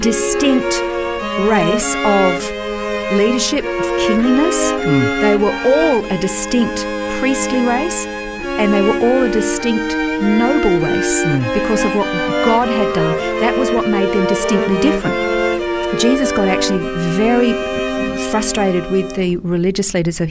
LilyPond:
<<
  \new Staff \with { instrumentName = "violin" } { \time 4/4 \tempo 4 = 100 cis''2 dis''4 f''4 | dis''2 cis''4 dis''4 | f''4 g''4 gis''2~ | gis''1 |
g''4 f''4 g''4 gis''4 | g''8 f''8 dis''4 f''16 dis''8. d''4~ | d''8 dis''8 f''4 d''2 | dis''1 | }
  \new Staff \with { instrumentName = "violin" } { \time 4/4 gis'4 ais'8 cis''4 dis''8 cis''4 | c''2 ais'4 gis'4~ | gis'4 ais'4 c''2~ | c''2 cis''4 ais'4~ |
ais'2. c''4 | d''4 c''2 ais'4~ | ais'4 c''4 ais'8 gis'8 g'4~ | g'1 | }
  \new Staff \with { instrumentName = "viola" } { \time 4/4 f'2 gis'2~ | gis'2 f'4 dis'4 | cis'2 dis'2~ | dis'2 f'2 |
dis'4 f'2 dis'4 | d'4 g'4 f'2 | g'4 f'2 d'4 | c'1 | }
  \new Staff \with { instrumentName = "cello" } { \time 4/4 cis'8 c'8 ais4 gis4 cis'4 | gis2 ais4 c'4 | cis'4 ais4 gis2~ | gis2 cis'4 d'4 |
dis'2 d'4 c'4 | b4 c'8 ais8 a4 ais4 | a8 g8 a4 ais4 b4 | c'1 | }
>>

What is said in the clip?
distinct race of leadership, of kingliness. Hmm. They were all a distinct priestly race, and they were all a distinct noble race hmm. because of what God had done. That was what made them distinctly different. Jesus got actually very frustrated with the religious leaders of